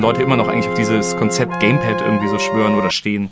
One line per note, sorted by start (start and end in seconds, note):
0.00 2.21 F3
0.00 1.47 C4
0.00 1.47 G#4
0.00 1.46 F5
1.49 2.91 F4
1.49 2.23 C5
1.49 2.20 G#5
2.20 2.91 G3
2.20 2.91 C#5
2.20 2.91 A#5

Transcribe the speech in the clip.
Leute immer noch eigentlich auf dieses Konzept Gamepad irgendwie so schwören oder stehen.